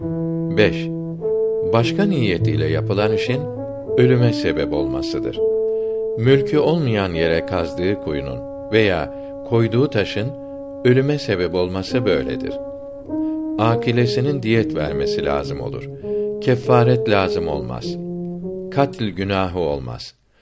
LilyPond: \new Staff \with { instrumentName = "tuba" } { \time 4/4 \tempo 4 = 101 e2 a4 e4 | a,4 a8 b8 cis'8 a8 d'4 | e'4 a4. gis8 fis4 | cis'1~ |
cis'1 | c'4 cis'4 dis'4 ais8 gis8 | fis8 dis8 gis4 cis4 gis4 | a4 gis8 fis8 f4 fis4 | }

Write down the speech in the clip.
5. Başka niyet ile yapılan işin ölüme sebep olmasıdır. Mülkü olmayan yere kazdığı kuyunun veya koyduğu taşın ölüme sebep olması böyledir. Akilesinin diyet vermesi lazım olur. Kefaret lazım olmaz. Katil günahı olmaz.